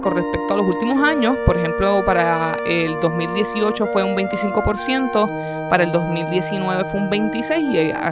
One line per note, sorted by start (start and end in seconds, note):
0.00 0.96 D4
0.00 0.95 F4
0.00 0.95 A#4
0.00 0.95 A#5
0.95 5.22 A#3
0.95 2.85 A#4
0.95 3.81 D5
0.95 2.85 D5
2.85 3.79 F4
2.85 3.80 A#4
3.79 4.27 A#4
3.79 4.76 D5
3.79 4.76 F5
4.30 5.25 F4
4.76 8.06 A#4
4.76 8.06 G5
5.22 7.13 D#3
5.22 7.63 D#4
7.13 8.06 D#4
7.63 8.06 D4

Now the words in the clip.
con respecto a los últimos años. Por ejemplo, para el 2018 fue un 25%, para el 2019 fue un 26% y eh,